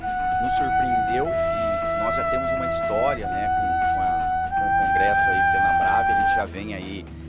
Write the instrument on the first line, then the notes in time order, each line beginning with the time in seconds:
flute
0.00 F#5
1.24 E5
3.21 F#5
4.49 G5